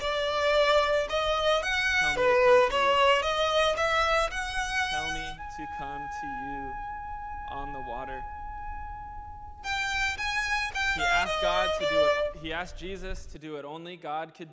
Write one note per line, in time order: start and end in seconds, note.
0.00 1.07 D5
1.09 1.62 D#5
1.62 2.16 F#5
2.16 2.70 B4
2.70 3.22 C#5
3.22 3.75 D#5
3.76 4.30 E5
4.30 5.37 F#5
5.37 9.63 G#5
9.63 10.17 G5
10.17 10.71 G#5
10.74 10.98 G5
10.98 11.25 F5
11.25 11.79 D#5
11.80 12.33 D5